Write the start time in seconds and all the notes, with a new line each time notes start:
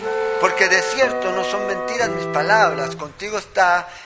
0.00 A3 A4 C5 F#5
0.99 B3 F#4 B4 D#5
1.97 E3 G4 E5